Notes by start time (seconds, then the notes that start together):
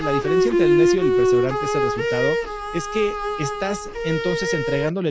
0.00 G#4
0.24 F#4
0.51 F4
0.97 F#4
1.49 G#4
1.98 A#4
2.45 G#4
3.94 A#4